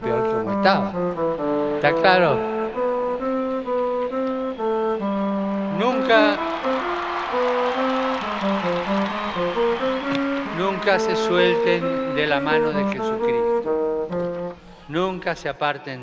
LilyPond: \new Staff \with { instrumentName = "bassoon" } { \time 4/4 \tempo 4 = 132 a4 g4 f8 e8 d4 | e4 a4 b4 c'4 | b4 c'4 a4 g4~ | g4 c'8 d'8 e'8 c'8 f'4 |
b4 c'4 gis8 g8 f8 g8 | gis8 f8 ais8 c'8 cis'4 gis4 | a4 ais4 c'4 cis'8 ais8 | g8 a8 ais4 dis4 f4 | }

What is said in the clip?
peor que como estaba. ¿Está claro? Nunca, nunca se suelten de la mano de Jesucristo. Nunca se aparten